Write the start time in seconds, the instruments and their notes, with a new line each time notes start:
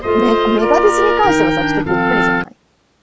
0.00 tuba A3, clarinet F4, oboe C5 D#5
0.60 tuba A#3, oboe A#4 D5
1.22 tuba D#3, clarinet D#4, oboe G5
1.55 clarinet D4
1.84 tuba F3, clarinet C4, oboe A4 F5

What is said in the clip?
メメガデスに関してはさちょっとびっくりじゃない？